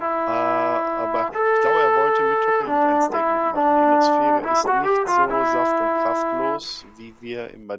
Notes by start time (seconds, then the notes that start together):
0.00 E4
1.33 A4
2.66 D4
3.12 E4
3.54 D4
4.43 E4
4.66 F#4
4.84 G4
5.06 F4
5.29 E4